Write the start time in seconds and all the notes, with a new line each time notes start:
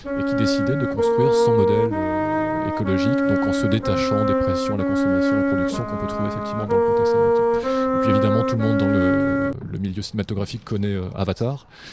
0.04 C#4
0.96 A#3
1.89 D#4
2.83 C#4
3.82 C4
4.76 C#4
5.71 G#3
6.68 A#3
7.62 C4
8.57 C#4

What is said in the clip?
et qui décidait de construire son modèle euh, écologique, donc en se détachant des pressions à la consommation, à la production qu'on peut trouver effectivement dans le contexte américain. Et puis évidemment, tout le monde dans le, milieu cinématographique connaît euh, Avatar,